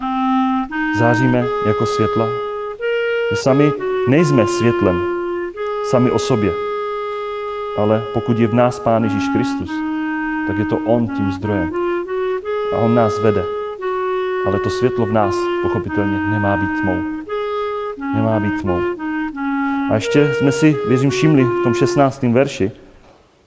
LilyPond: \new Staff \with { instrumentName = "clarinet" } { \time 4/4 \tempo 4 = 87 c'4 dis'4 gis'2 | ais'4 gis'8 fis'8 f'2 | gis'1~ | gis'4 cis'4 dis'2 |
cis'8 dis'8 f'8 fis'8 gis'2 | fis'2 f'4 dis'4~ | dis'4 gis'4 cis'8 dis'8 f'8 dis'8 | cis'4 ais'4 gis'8 fis'8 f'4 | }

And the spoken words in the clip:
Záříme jako světla? My sami nejsme světlem, sami o sobě. Ale pokud je v nás Pán Ježíš Kristus, tak je to On tím zdrojem. A On nás vede. Ale to světlo v nás, pochopitelně, nemá být tmou. Nemá být tmou. A ještě jsme si, věřím, všimli v tom 16. verši